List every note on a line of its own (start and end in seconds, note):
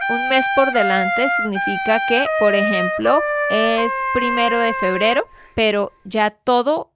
0.00 0.74 G5
0.74 1.49 F5
1.54 2.24 G5
2.24 2.99 D#5
3.03 3.76 D5
3.76 5.26 C5